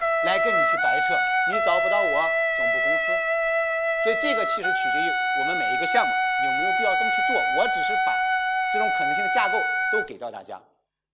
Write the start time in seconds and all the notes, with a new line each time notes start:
0.00 E5
0.77 F#5
1.52 E5
4.62 F#5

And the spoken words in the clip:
来跟你去掰扯，你找不到我总部公司。所以这个其实取决于我们每一个项目有没有必要这么去做。我只是把这种可能性的架构都给到大家。